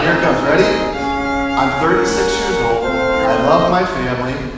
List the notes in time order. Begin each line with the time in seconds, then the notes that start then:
0.00 C4 D#4 G#4 D#5
0.92 C#4 F5
1.88 A#3 A#4 F#5
2.81 A3 C4 C5 F5
3.26 D#5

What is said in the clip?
Here it comes. Ready? I'm 36 years old. I love my family.